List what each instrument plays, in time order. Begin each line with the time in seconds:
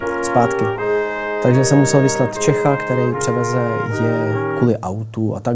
0.00 tuba A#3, trombone C#4, horn F4, trumpet A#4
0.40 horn G4
0.76 tuba G#3, trombone D#4, horn G#4, trumpet C5
1.52 tuba G3, horn A#4, trumpet C#5
2.33 tuba G#3, horn G#4, trumpet C5
3.12 tuba C#3, trombone F4, trumpet A#4
3.89 tuba D#3, trombone D#4, horn G4
4.32 trombone C#4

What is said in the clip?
zpátky. Takže jsem musel vyslat Čecha, který převeze je kvůli autu a tak.